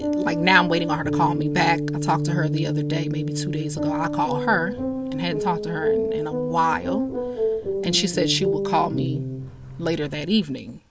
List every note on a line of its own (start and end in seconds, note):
0.00 1.03 D4
1.03 3.75 D3
3.77 4.25 D4
4.25 4.76 B3
4.77 5.29 C4
5.29 5.80 G#3
5.80 6.30 A3
6.30 6.82 B3
6.84 7.10 C4
7.13 7.36 B3
7.36 7.62 A3
7.64 7.88 G3
7.88 8.13 F3
8.13 8.39 D3
8.40 8.91 G3
8.91 9.43 C3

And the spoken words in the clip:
like now I'm waiting on her to call me back. I talked to her the other day, maybe two days ago. I called her and hadn't talked to her in, in a while, and she said she would call me later that evening.